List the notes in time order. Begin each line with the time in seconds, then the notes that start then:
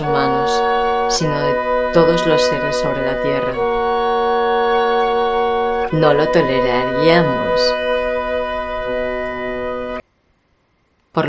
0.00 A#3 F#4 C#5 F#5
1.18 B3 B4 D#5
3.52 A#3 C#5 F#5
5.88 B3 B4 D#5
8.84 B2